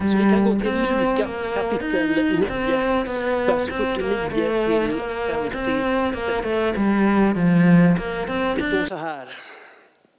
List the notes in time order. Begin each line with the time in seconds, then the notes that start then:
0.00 G3
0.64 C4
1.24 A#3
1.80 D#4
2.48 C4
3.06 B3
3.70 C4
3.99 A#3
4.30 A3
4.90 A#3
5.53 C4
6.13 A#3
6.43 A3
6.76 G3
7.35 F3
7.97 A#3
8.27 C4
8.59 D4